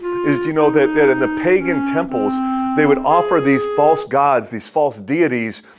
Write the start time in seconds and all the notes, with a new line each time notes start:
0.00 F4
0.56 D#4
1.56 C#4
2.05 C4
3.06 G#4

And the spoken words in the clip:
is you know that, that in the pagan temples they would offer these false gods, these false deities,